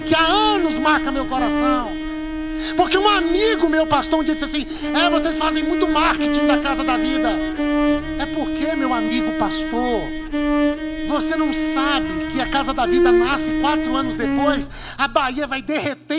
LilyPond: \new Staff \with { instrumentName = "viola" } { \time 4/4 \tempo 4 = 131 dis'2. d'4 | dis'1~ | dis'2~ dis'8 d'4 dis'8~ | dis'4. d'4 dis'4.~ |
dis'8 d'4 dis'2~ dis'8~ | dis'2~ dis'8 d'4 dis'8~ | dis'1 | f'4 dis'2 cis'4 | }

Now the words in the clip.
que há anos marca meu coração. Porque um amigo meu pastor um dia disse assim: É, vocês fazem muito marketing da casa da vida. É porque, meu amigo pastor, você não sabe que a casa da vida nasce quatro anos depois, a Bahia vai derreter